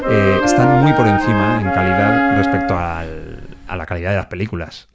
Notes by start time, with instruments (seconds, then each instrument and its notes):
0.00 bassoon C4, clarinet G4, oboe C5, flute D#5
0.39 bassoon D4, clarinet F4, flute F5
0.61 oboe A#4
0.80 bassoon D#4, clarinet D#4, flute G5
1.19 bassoon G#3, oboe C5, flute G#5
1.61 bassoon C#4, clarinet C#4, oboe G#4, flute F5